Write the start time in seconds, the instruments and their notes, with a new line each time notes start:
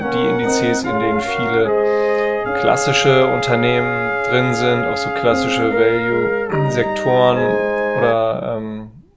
0.00 tuba A#3, trombone C#4, horn A#4, trumpet F#5
0.43 tuba C4, trombone D#4
0.83 tuba C#4, trombone F4, horn G#4, trumpet F5
1.24 trombone F#4, horn A#4
1.63 tuba G#3, trombone G#4, horn C5, trumpet D#5
2.45 tuba C#4, horn C#5, trumpet F5
5.30 tuba C4
5.70 tuba A#3, trombone A#4
6.10 tuba G#3
6.48 tuba G3, trombone D#4, trumpet A#5
7.31 tuba G#3, horn C5, trumpet G#5